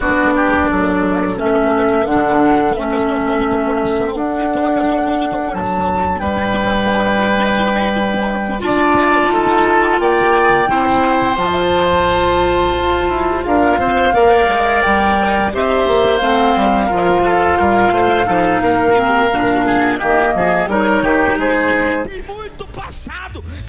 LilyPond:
<<
  \new Staff \with { instrumentName = "flute" } { \time 4/4 \tempo 4 = 87 d''2 e''4 fis''4 | e''2 fis''2 | a''4 g''2.~ | g''8 a''2 g''4.~ |
g''8 a''2. f''8~ | f''4. g''4 e''4 f''8~ | f''1~ | f''4 dis''4 cis''4 c''4 | }
  \new Staff \with { instrumentName = "oboe" } { \time 4/4 fis'8 g'8 a'2.~ | a'1~ | a'4 b'2.~ | b'8 d''4 a'4 d''4 c''8~ |
c''2.~ c''8 ais'8 | c''8 d''2 c''4.~ | c''8 ais'8 a'8 ais'8 c''8 a'8 ais'4~ | ais'8 gis'8 g'8 gis'8 ais'8 g'8 gis'4 | }
  \new Staff \with { instrumentName = "clarinet" } { \time 4/4 d'2 cis'4 d'4 | cis'2 d'2~ | d'1~ | d'8 f'2. e'8~ |
e'8 f'2.~ f'8~ | f'8 ais'2 g'4 c'8~ | c'8 f'2 dis'4 c'8 | d'4 ais4 dis'2 | }
  \new Staff \with { instrumentName = "bassoon" } { \time 4/4 b4 fis4 a4 d4 | a2 d'2 | fis4 g2.~ | g8 d'4 dis'4 ais4 c'8~ |
c'8 f2 f'8 e'8 d'8 | c'8 ais8 gis8 g4 c'8 ais8 a8 | g8 f4 g8 a8 f8 ais4 | ais,4 dis8 f8 g8 dis8 gis4 | }
>>